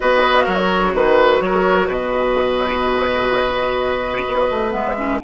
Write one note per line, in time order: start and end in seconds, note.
0.00 0.46 B3
0.00 4.70 F#4
0.00 0.44 B4
0.00 0.46 D#5
0.44 0.94 F#3
0.44 0.91 A#4
0.44 0.94 C#5
0.94 1.40 D#3
0.94 1.41 B4
0.94 1.43 B4
1.40 1.87 F#3
1.40 1.88 A#4
1.40 1.88 C#5
1.88 4.25 B2
1.88 5.19 B4
1.88 4.72 D#5
4.27 4.50 B3
4.50 4.73 A3
4.70 5.20 G#3
4.70 4.94 B3
4.70 5.19 E5
4.97 5.20 C#4